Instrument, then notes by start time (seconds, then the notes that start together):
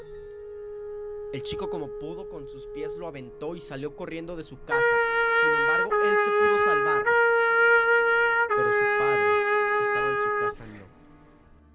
trumpet
0.00 G#4
4.70 A#4
5.90 G#4
7.05 A#4
8.49 G#4